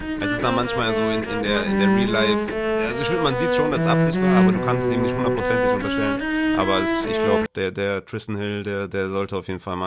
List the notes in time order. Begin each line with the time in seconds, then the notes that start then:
0.00 D#4
0.20 D4
0.42 C4
0.63 A#3
0.82 A3
1.24 A#3
1.45 G#3
1.66 G3
2.06 G#3
2.50 A3
2.90 A#3
3.29 B3
3.75 E3
4.13 F#3
4.55 B2
5.38 B3
5.81 C#4
6.19 D#4
6.62 E4
7.04 A3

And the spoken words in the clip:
es ist dann manchmal so in, in der in der Real Life, also ich finde, man sieht schon, dass es Absicht war, aber du kannst es ihm nicht hundertprozentig unterstellen. Aber es, ich glaube, der der Tristan Hill, der der sollte auf jeden Fall mal